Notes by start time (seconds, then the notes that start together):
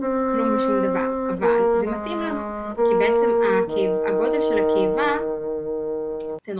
0.00 C4
1.40 A#3
1.84 G#3
2.76 A#3
3.66 D#3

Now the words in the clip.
כלום ושום דבר, אבל זה מתאים לנו, כי בעצם הקיב, הגודל של הקיבה, אתן